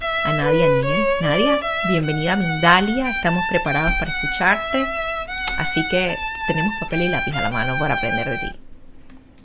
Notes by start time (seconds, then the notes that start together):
0.01 E5
0.42 B4
0.82 C#5
1.21 D5
1.61 E5
2.03 F#5
3.03 G5
3.26 A5
3.65 G5
4.05 F#5
4.48 E5
5.27 F#5
6.07 A5
6.91 G5
7.32 F5
7.51 G5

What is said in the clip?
a Nadia Ninel. Nadia, bienvenida a Mindalia. Estamos preparados para escucharte. Así que tenemos papel y lápiz a la mano para aprender de ti.